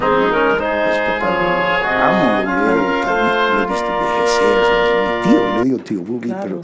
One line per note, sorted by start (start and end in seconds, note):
0.00 1.23 G#3
0.00 0.30 C4
0.00 0.58 D#4
0.00 0.32 G#4
0.32 0.58 C#4
0.32 0.59 A#4
0.58 1.19 D#4
0.58 2.75 G#4
0.58 1.21 C5
1.19 1.84 F3
1.19 1.80 F4
1.19 1.84 C#5
1.82 2.46 C3
1.82 2.43 F#4
1.82 2.45 D#5
2.45 3.07 C#4
2.45 5.63 F4
2.45 3.67 F5
2.75 3.06 A#4
3.06 3.67 A3
3.06 3.67 C5
3.67 5.03 A#3
3.67 5.63 A#4
3.67 5.63 D5
5.03 5.63 A#2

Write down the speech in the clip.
¿no? Yo a sus papás lo, lo- lo amo, lo veo, Claro. lo he visto envejecer, o sea, es mi tío, le digo tío Bubi, Claro, pero